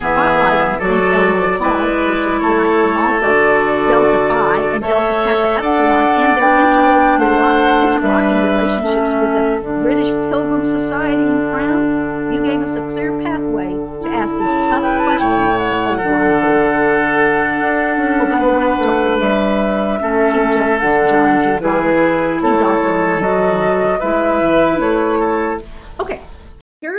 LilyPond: <<
  \new Staff \with { instrumentName = "flute" } { \time 4/4 \tempo 4 = 75 e''4 d''2 cis''4 | d''2 e''4 fis''4 | g''4 fis''4 e''2 | fis''1~ |
fis''2 a''8 g''16 a''16 g''8 fis''8~ | fis''1 | e''2 fis''4 b'4 | cis''4 dis''4 e''4 cis''4 | }
  \new Staff \with { instrumentName = "oboe" } { \time 4/4 gis'4 a'4 b'4 a'4~ | a'2 cis''4 d''4~ | d''4 c''4 b'4 a'4~ | a'1~ |
a'2~ a'8 b'8 cis''4 | a'2. b'4~ | b'4 a'2 gis'4 | a'2 b'4. a'8 | }
  \new Staff \with { instrumentName = "clarinet" } { \time 4/4 b4 fis'4 e'2 | fis'2 a'2 | d'2. cis'4 | d'1~ |
d'4. e'2~ e'8 | d'1~ | d'4 cis'4 d'4 e'4~ | e'4 fis'4 e'2 | }
  \new Staff \with { instrumentName = "bassoon" } { \time 4/4 e4 fis4 gis4 a4 | d2 a4 d'4 | b4 a4 g4 a4 | d1~ |
d2 cis4 a,4 | d2 d'8 cis'8 b8 a8 | g4 a4 d4 e4 | a8 gis8 fis4 gis8 e8 a4 | }
>>